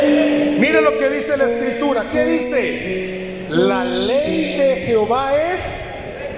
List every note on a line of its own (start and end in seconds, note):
0.00 0.68 D4
0.68 1.38 A3
1.38 2.09 A#3
2.12 2.83 B3
2.84 3.53 F#3
3.53 4.23 B3
4.25 4.95 F#3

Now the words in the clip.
Mire lo que dice la escritura. ¿Qué dice? La ley de Jehová es...